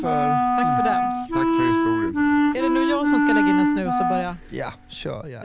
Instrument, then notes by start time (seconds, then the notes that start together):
clarinet
0.00 B3
1.28 E4
2.11 D4
2.56 E4
2.98 D4
3.82 B3